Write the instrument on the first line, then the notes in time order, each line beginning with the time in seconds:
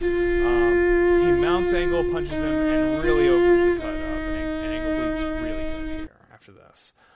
viola
0.01 F4
2.30 D#4
3.03 F4
3.78 D#4